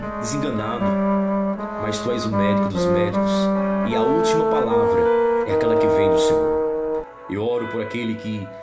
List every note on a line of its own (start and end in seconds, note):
0.01 0.79 G#3
0.79 1.57 G3
1.57 2.30 G#3
2.30 2.69 G3
2.74 3.12 F3
3.12 3.89 G3
3.89 4.67 A3
4.68 5.46 A#3
5.47 7.03 D#3